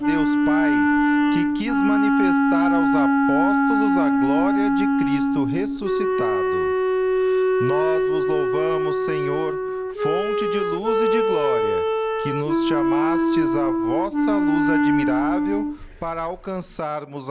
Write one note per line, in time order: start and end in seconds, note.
0.00 1.62 D4
1.62 5.79 C#4
5.82 9.95 F#4
9.95 10.78 G#4
10.81 12.45 A4
12.45 14.10 E4
14.10 15.77 D4